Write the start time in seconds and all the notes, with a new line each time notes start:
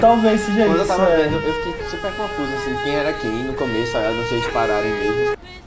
0.00 G#4
0.90 A#4
1.79 G#4
3.57 A#4
4.49 G#4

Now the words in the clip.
Talvez seja Quando eu isso. tava é. vendo, eu fiquei super confuso, assim, quem era quem no começo, a não sei pararem mesmo.